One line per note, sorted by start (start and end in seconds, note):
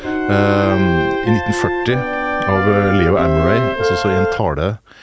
0.00 0.61 D#4
0.00 0.62 F#4
0.00 1.87 C5
0.00 0.66 F#5
0.61 1.23 E4
0.61 1.26 G4
0.61 1.26 G5
1.25 1.87 F4
1.25 1.89 F4
1.25 1.88 A5
1.87 3.14 B3
1.87 2.52 D4
1.87 3.12 D5
1.87 2.52 G5
2.53 3.77 G4
2.53 3.13 F5
3.13 3.75 C4
3.13 4.39 C5
3.13 3.75 E5
3.75 4.37 A3
3.75 4.39 A4
3.75 4.39 F5